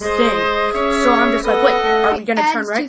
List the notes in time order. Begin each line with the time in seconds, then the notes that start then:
0.00 G#3 G#4 C5 D#5
0.72 C#4 C#5 E5
1.42 B3 A4 D#5 F#5
1.83 A3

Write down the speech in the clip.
thing. So I'm just like, wait, are we gonna turn adds to right?